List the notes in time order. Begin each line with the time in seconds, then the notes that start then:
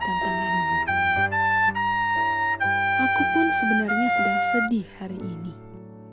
0.00 A#5
0.86 G5
1.30 A5
1.74 A#5
2.59 G5
3.87 F5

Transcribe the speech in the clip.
tantanganmu. Aku pun sebenarnya sedang sedih hari ini,